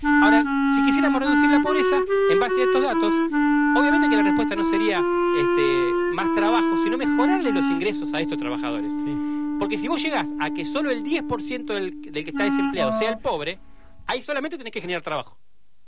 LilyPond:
\new Staff \with { instrumentName = "clarinet" } { \time 4/4 \tempo 4 = 146 d'4 cis'2 d'4 | fis'4 g'4 fis'4 e'4 | d'2. e'4 | f'2. e'4~ |
e'4 d'4 cis'4 d'4~ | d'1~ | d'1~ | d'2 cis'4 a4 | }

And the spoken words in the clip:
Ahora, si quisiéramos reducir la pobreza en base a estos datos, obviamente que la respuesta no sería este, más trabajo, sino mejorarle los ingresos a estos trabajadores. Sí. Porque si vos llegás a que solo el 10% del, del que está desempleado sea el pobre, ahí solamente tenés que generar trabajo.